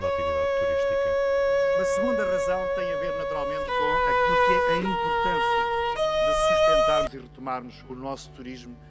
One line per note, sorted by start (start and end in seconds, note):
0.00 3.67 C#5
3.67 4.81 B4
4.83 5.95 A#4
5.95 7.07 D#5